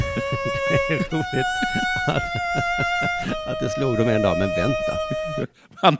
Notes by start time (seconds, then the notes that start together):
0.00 C#5
1.10 F#5
2.15 F5
3.28 D#5